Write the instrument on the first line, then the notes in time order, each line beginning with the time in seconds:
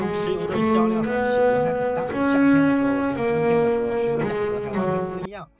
double bass
0.00 G#3
0.53 A3
1.05 B3
2.11 C#4
3.15 A#3
4.22 G#3
4.74 F#3